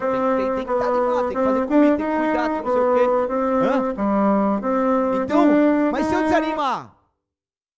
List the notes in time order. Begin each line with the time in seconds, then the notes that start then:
0.00 C4
0.66 B3
1.33 C4
1.69 D4
1.98 D#4
2.63 B3
3.28 C4
3.97 G3
4.61 C4
5.28 D4
5.95 D#4